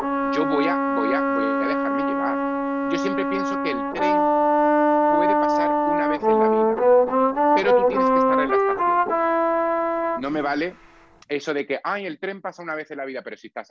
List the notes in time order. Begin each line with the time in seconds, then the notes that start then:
0.00 C#4
3.97 D4
6.20 A3
6.78 B3
7.09 C4
7.34 D4
7.64 B3
7.93 C4
8.48 G4
8.78 F4
9.09 E4